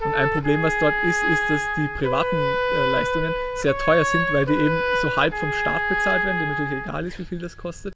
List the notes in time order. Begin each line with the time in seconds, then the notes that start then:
0.00 A4
0.43 G#4
2.03 B4
3.66 C#5
4.46 B4
5.31 G#4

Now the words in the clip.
Und ein Problem, was dort ist, ist, dass die privaten äh, Leistungen sehr teuer sind, weil die eben so halb vom Staat bezahlt werden, dem natürlich egal ist, wie viel das kostet.